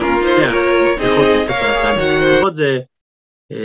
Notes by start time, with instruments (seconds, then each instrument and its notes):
0.00 cello A#3, viola C#4, violin F4 A#4
0.20 viola D#4, violin C5
0.48 viola F4, violin A#4 C#5
0.96 cello C4, viola D#4, violin G#4 D#5
1.46 cello A#3, viola A#4, violin C#5 F5
1.74 viola G#4
1.95 cello D#3, viola F#4, violin F#5
2.20 violin C5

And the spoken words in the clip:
מפתח, מפתחות לספר התניא. מפתחות זה,